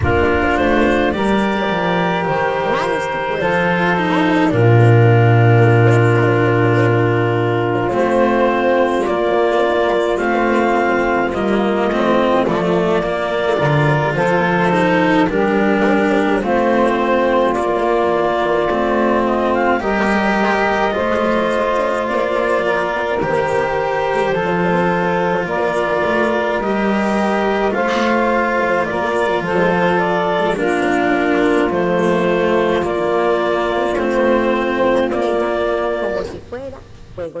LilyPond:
<<
  \new Staff \with { instrumentName = "clarinet" } { \time 4/4 \tempo 4 = 53 ais'8 c''8 d''4 c''2 | ais'2. c''4 | d''4 f''4 dis''4 d''4~ | d''8 c''4 ais'4 c''4 d''8~ |
d''4 dis''16 f''16 dis''2 d''8~ | d''8 c''2 d''4 dis''8~ | dis''8 f''4 d''8 c''8 d''8 ais'4 | c''4 d''4 c''4 d''4 | }
  \new Staff \with { instrumentName = "saxophone" } { \time 4/4 f'4 ais'2 a'4 | f'1~ | f'1 | ais'8 a'4 g'4 f'4.~ |
f'4. ais'4 c''4. | ais'4. a'4 ais'4.~ | ais'8 c''4 ais'8 a'4 f'4~ | f'1 | }
  \new Staff \with { instrumentName = "cello" } { \time 4/4 d'4 g'2 f'8 dis'8 | d'2. c'4 | ais4 c'4 ais8 c'8 a8 ais8 | f'4 dis'8 d'4 c'4 ais8~ |
ais8 c'4 g'4 f'4.~ | f'8 g'4 f'2 g'8~ | g'8 f'2~ f'8 d'4 | a4 ais4 c'4 ais4 | }
  \new Staff \with { instrumentName = "double bass" } { \time 4/4 ais8 a8 g8 f8 dis4 f4 | ais,2. a4 | ais4 a4 g8 a8 f8 ais8 | d8 f4 g4 a4 ais8~ |
ais8 a4 g4 a4 ais8~ | ais8 dis4 f4 ais8 a8 g8~ | g8 a4 ais8 f4 ais4 | f4 ais4 a4 ais4 | }
>>